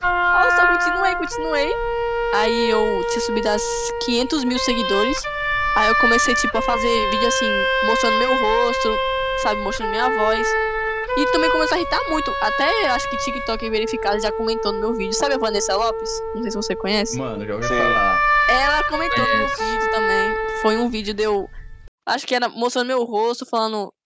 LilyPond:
\new Staff \with { instrumentName = "oboe" } { \time 4/4 \tempo 4 = 92 f'2 ais'2~ | ais'2. c''4 | d''2 c''2~ | c''2. a'4~ |
a'4 b'4 cis''2~ | cis''4 a'2.~ | a'2. d''4~ | d''4 cis''4 a'2 | }